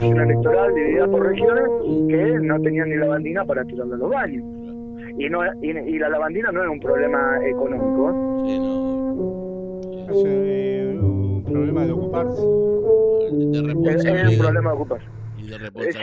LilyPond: \new Staff \with { instrumentName = "tuba" } { \time 4/4 \tempo 4 = 131 ais,4 ais4 g4 ais4 | dis2. ais4~ | ais1~ | ais2. b4~ |
b4 c'2. | fis2 g2 | g,4 d8 e8 fis8 b8 gis4 | a4 d4 e4 a,4 | }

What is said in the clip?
sección electoral dividida por regiones Mm, que no tenían ni lavandina para tirarle a los baños. claro. Y, no, y, y la lavandina no es un problema económico. Sí, no, obvio. Es eh, un problema de ocuparse. De es, responsabilidad. es un problema de ocupación. Y de Eh, responsabilidad.